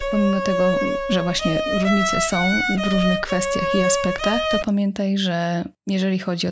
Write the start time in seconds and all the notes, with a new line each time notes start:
0.00 C#5
1.38 D#5
1.84 E5
2.30 F#5
2.77 D#5
3.27 C#5
4.18 D#5